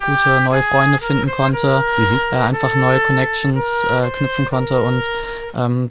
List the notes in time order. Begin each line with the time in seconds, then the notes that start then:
0.00 G4
0.50 G#4
1.01 A#4
1.27 C5
1.52 A#4
2.52 A4
3.55 A#4
4.02 C5
4.51 A#4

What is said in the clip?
gute neue Freunde finden konnte, mhm. äh, einfach neue Connections äh, knüpfen konnte und ähm,